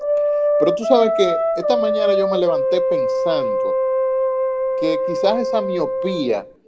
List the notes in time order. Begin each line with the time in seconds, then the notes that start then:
0.00 D5
0.81 E5
1.63 D5
2.45 C5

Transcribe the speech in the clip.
Pero tú sabes que esta mañana yo me levanté pensando que quizás esa miopía